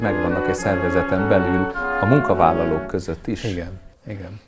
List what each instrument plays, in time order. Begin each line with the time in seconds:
0.00 bassoon D4, clarinet F4, oboe G#4, flute B4
0.29 oboe F#4, clarinet F#4
0.57 bassoon F3, clarinet C#4, oboe G#4, flute C#5
1.15 bassoon F#3, oboe F#4, flute A4
1.73 bassoon C#3, clarinet B3, oboe F4, flute G#4
2.06 clarinet A3, flute F#4
2.33 bassoon F#2, oboe C#4